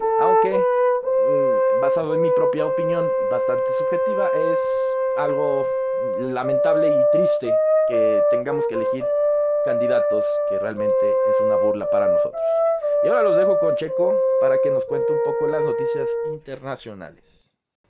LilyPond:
\new Staff \with { instrumentName = "horn" } { \time 4/4 \tempo 4 = 117 a'4 b'4 c''2 | b'4 c''2.~ | c''1~ | c''8 d''2 dis''4 d''8~ |
d''8 ais'8 c''8 d''2~ d''8~ | d''4 c''2 d''4 | e''4 d''2 c''4~ | c''4 ais'2. | }